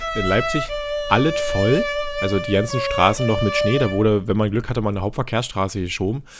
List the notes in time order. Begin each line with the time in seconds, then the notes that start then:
0.00 E5
0.68 D5
2.70 C#5
3.17 D5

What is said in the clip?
In Leipzig alles voll. Also die ganzen Straßen noch mit Schnee. Da wurde, wenn man Glück hatte, mal eine Hauptverkehrsstraße geschoben.